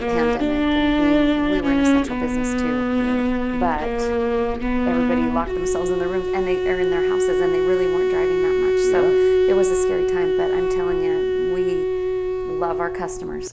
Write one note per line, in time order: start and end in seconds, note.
0.00 0.39 A#3
0.39 1.63 D4
1.63 2.05 C#4
2.08 3.77 B3
3.80 4.61 A#3
4.61 5.45 B3
5.47 13.48 F#4